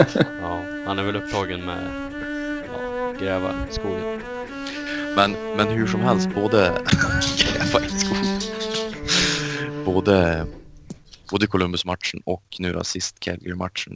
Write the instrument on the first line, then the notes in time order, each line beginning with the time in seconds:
cello
0.00 D4
1.59 C#4
2.11 D4
2.66 B3
3.15 C#4
3.67 A3
4.21 B3
4.48 C#4
4.72 D4
5.26 A3
5.78 F#3
6.32 B3
6.87 C#4
7.38 D4
7.89 G3
8.40 A3
8.93 D3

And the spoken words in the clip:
Ja, han är väl upptagen med ja, gräva i skogen. Men, men hur som helst, både gräva i skogen. Både, både Columbus-matchen och nu då sist Calgary-matchen.